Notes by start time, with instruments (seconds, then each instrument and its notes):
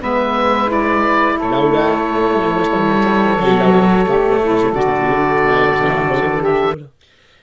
0.00 cello G#3, saxophone B3 B4, oboe E5
0.67 saxophone E4, oboe D5
1.36 cello A3, saxophone A4, oboe C#5
2.71 cello G3
3.39 cello F#3, saxophone F#4
4.05 cello A3, saxophone G4
4.41 saxophone E4
4.72 cello D3, saxophone F#4, oboe D5
6.39 saxophone G4, oboe E5